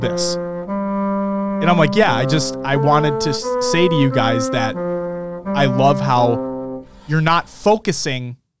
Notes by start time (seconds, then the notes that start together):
0.00 F3
0.66 G3
2.03 C3
2.71 A3
3.41 B3
4.09 C4
4.73 F3
5.44 G3
6.13 C3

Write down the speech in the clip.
this. And I'm like, yeah, I just, I wanted to say to you guys that I love how you're not focusing